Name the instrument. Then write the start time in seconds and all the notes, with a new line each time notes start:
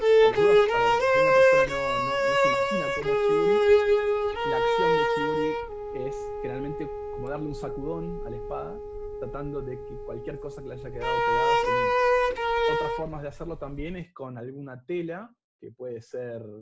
violin
0.00 A4
0.35 G#4
0.68 A#4
1.00 C5
1.68 C#5
3.03 G#4
4.35 A#4
5.68 G#4
11.01 A#4
11.64 B4
12.35 A#4